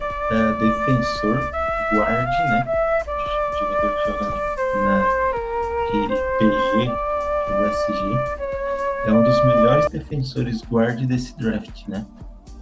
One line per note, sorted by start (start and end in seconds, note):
0.00 1.52 D5
1.52 2.25 E5
2.25 2.63 F5
2.65 3.03 E5
3.06 4.57 D5
4.57 5.32 C5
5.32 6.08 A#4
6.09 6.85 C5
6.85 8.37 D5
8.38 9.12 C#5
9.12 9.87 D5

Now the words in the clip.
é, defensor, guarde, né? Jogador que joga na, de PG, que é é um dos melhores defensores guard desse draft, né?